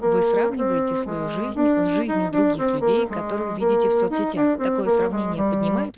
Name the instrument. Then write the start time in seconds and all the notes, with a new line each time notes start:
bassoon
0.00 A#3
0.57 C4
1.05 G#3
1.54 D4
2.07 D#4
2.32 D4
2.57 C4
2.80 A#3
3.09 G#3
3.59 A#3
4.10 D#4
4.35 D4
4.58 C4
4.84 A#3
5.11 G#3
5.36 G3